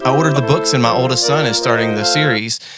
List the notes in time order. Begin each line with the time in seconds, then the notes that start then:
0.00 C4 E4 G4 C5
0.40 A3 A4
0.82 F3 F4
1.20 A#3 A#4 D5
1.60 C5 D#5
1.98 A3 F5